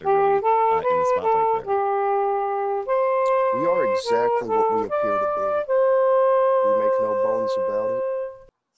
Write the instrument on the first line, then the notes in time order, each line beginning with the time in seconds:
saxophone
0.03 G4
0.41 A4
0.81 B4
1.21 A4
1.63 G4
2.86 C5
4.03 A#4
4.45 A4
4.89 D5
5.66 C5